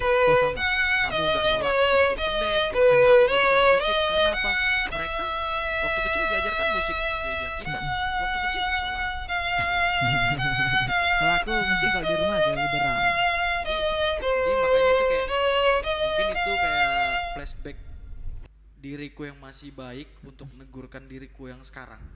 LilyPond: \new Staff \with { instrumentName = "violin" } { \time 4/4 \tempo 4 = 110 b'4 fis''4 dis''4 cis''4 | dis''4 b'4 cis''4 dis''4 | fis''4 e''2.~ | e''2 fis''2~ |
fis''4 f''2 fis''4 | f''4 fis''4 dis''4 f''4~ | f''4 dis''4 c''2 | cis''4 dis''4 f''2 | }